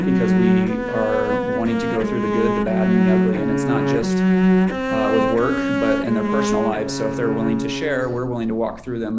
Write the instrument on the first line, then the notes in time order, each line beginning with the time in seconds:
cello
0.00 F#3
0.67 B3
1.65 A#3
2.02 G#3
2.66 F#3
3.37 C#3
4.01 F#3
4.70 C4
5.38 C#4
6.06 G#3
6.75 C#3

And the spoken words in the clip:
because we are wanting to go through the good the bad and the ugly. And it's not just uh, with work but in their personal lives. So if they're willing to share we're willing to walk through them